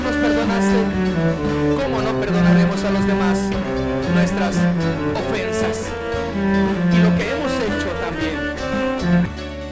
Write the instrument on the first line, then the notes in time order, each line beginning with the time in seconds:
cello
0.02 D4
0.45 G3
0.91 F#3
1.14 E3
1.36 D3
1.83 C3
2.27 F3
2.71 G3
3.61 C3
4.06 F3
4.28 G3
4.53 F3
4.75 E3
4.96 D3
5.20 C3
5.36 A3
5.87 A#3
6.32 G3
6.75 F3
7.23 A#3
7.43 C4
7.67 D4
7.89 A#3
8.13 D#4
8.33 D4
8.58 C4
9.02 F3